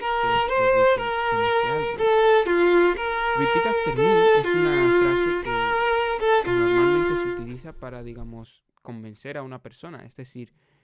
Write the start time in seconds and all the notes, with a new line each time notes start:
0.00 A#4
0.48 C5
0.97 A#4
1.98 A4
2.46 F4
2.96 A#4
3.96 A4
4.44 F4
5.45 A#4
6.20 A4
6.45 F4